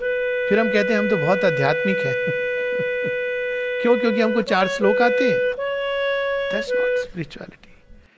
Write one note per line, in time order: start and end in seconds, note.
0.00 4.44 B4
4.46 4.80 C#5
4.80 5.55 B4
5.57 6.67 C#5
6.67 7.04 B4